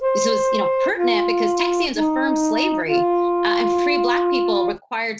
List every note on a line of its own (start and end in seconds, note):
0.00 0.92 C5
0.92 1.87 F4
1.91 2.83 D#4
2.83 4.74 F4